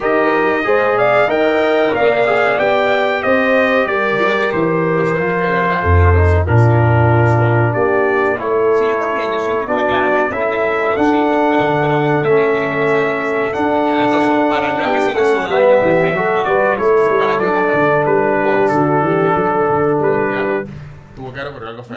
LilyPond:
<<
  \new Staff \with { instrumentName = "trumpet" } { \time 4/4 \tempo 4 = 93 dis''4. f''8 g''4 f''4 | g''4 dis''4 d''4 c''4~ | c''2 ais'2 | d''4 cis''2 d''4 |
e''4 fis''2 e''4~ | e''4 fis''2 g''8 fis''8 | e''4. d''8 cis''4 d''4 | b'4 a'2 b'4 | }
  \new Staff \with { instrumentName = "horn" } { \time 4/4 ais'4 c''8 d''8 dis''4 d''4~ | d''4 c''4 ais'2~ | ais'4 a'4 f'2 | g'4 a'2 fis'4 |
a'1~ | a'2. g'8 a'8 | b'8 g'8 a'8 b'8 a'2~ | a'8 g'8 fis'8 g'8 a'4. g'8 | }
  \new Staff \with { instrumentName = "trombone" } { \time 4/4 g'4 gis'4 ais'4. gis'8 | g'1 | f'4. dis'8 d'2~ | d'4 e'2 d'4 |
e'4 d'2 cis'4~ | cis'4 d'2~ d'8 cis'8 | b4 fis'4 e'4 d'4~ | d'1 | }
  \new Staff \with { instrumentName = "tuba" } { \time 4/4 dis'4 gis4 dis'4 ais4 | b4 c'4 g4 e4 | f4 f,4 ais,2 | ais4 a2 b4 |
cis'4 d'4 d4 a4~ | a4 d'4. cis'8 b8 a8 | g8 e8 fis8 g8 a8 g8 fis8 d8 | g4 d8 e8 fis8 d8 g4 | }
>>